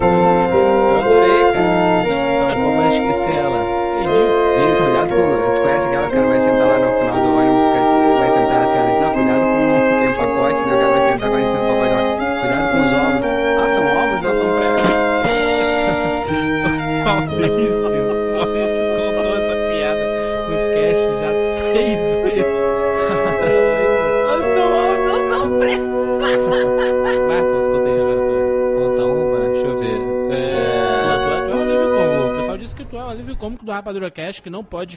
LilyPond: <<
  \new Staff \with { instrumentName = "violin" } { \time 4/4 \tempo 4 = 59 f''1 | dis''4 cis''4 c''4 ais'4~ | ais'4 c''4 cis''4 dis''4 | f''4 g''4 f''2 |
g''8 f''8 dis''2.~ | dis''2 e''2~ | e''4 dis''2.~ | dis''2 fis''4 dis''4 | }
  \new Staff \with { instrumentName = "flute" } { \time 4/4 a'8 ais'8 c''8 a'8 ais'2 | c''4 ais'4 gis'4 g'4~ | g'4 gis'4. g'8 gis'4~ | gis'4 ais'4 c''4 ais'4~ |
ais'4 c''2.~ | c''2 cis''4 b'4 | cis''4 b'2.~ | b'2 cis''4 b'4 | }
  \new Staff \with { instrumentName = "horn" } { \time 4/4 c'4 f'8 dis'8 cis'8 dis'8 f'4~ | f'2 dis'2~ | dis'2 cis'4 c'4 | cis'2 dis'4 d'4 |
dis'1 | gis'1 | fis'1~ | fis'1 | }
  \new Staff \with { instrumentName = "tuba" } { \time 4/4 f8 g8 a8 f8 ais8 c'8 cis'4 | a4 ais4 c'8 cis'8 dis'4 | cis'4 c'4 ais4 gis4 | cis'8 c'8 ais4 gis4 ais4 |
dis4 gis2.~ | gis2 cis'4 gis4 | ais4 b2.~ | b2 ais4 b4 | }
>>